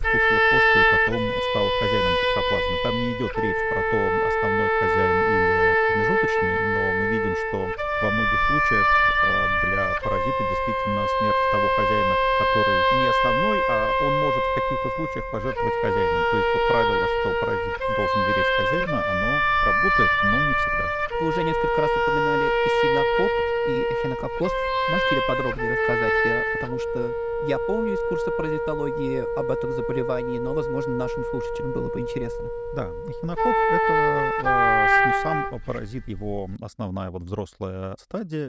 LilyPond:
\new Staff \with { instrumentName = "oboe" } { \time 4/4 \tempo 4 = 54 a'4 b'2 a'4~ | a'2. d''4~ | d''4 c''2.~ | c''2 ais'2 |
c''4 d''2 ais'4~ | ais'2 c''4 a'4 | ais'1~ | ais'2 a'4 g'4 | }